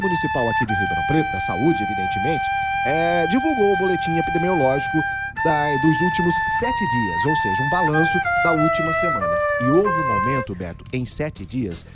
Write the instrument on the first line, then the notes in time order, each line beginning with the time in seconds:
trumpet
0.00 A5
0.67 G5
5.35 A5
6.63 A#5
7.26 A5
7.92 G5
8.24 F5
8.57 E5
9.20 D5
9.84 C5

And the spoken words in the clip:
Municipal aqui de Ribeirão Preto, da Saúde, evidentemente, é, divulgou o boletim epidemiológico da- dos últimos sete dias, ou seja, um balanço da última semana. E houve um aumento, Beto, em sete dias,